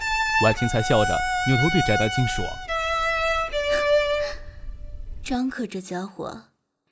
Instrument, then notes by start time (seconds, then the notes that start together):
violin
0.00 A5
0.56 F#5
2.67 E5
3.52 D5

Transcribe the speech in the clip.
婉晴才笑着扭头对翟丹青说：“张克这家伙，